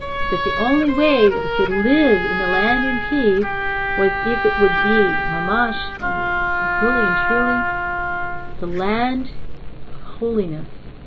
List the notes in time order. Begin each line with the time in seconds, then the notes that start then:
0.00 C#5
0.87 C5
1.30 A#4
1.69 G#4
3.42 G4
6.00 F4